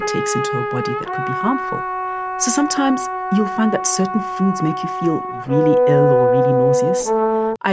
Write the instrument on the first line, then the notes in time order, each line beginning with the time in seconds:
trombone
0.00 G#4
1.05 F#4
5.48 B3
7.04 A3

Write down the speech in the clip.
takes into her body that could be harmful. So sometimes you'll find that certain foods make you feel really ill or really nauseous. I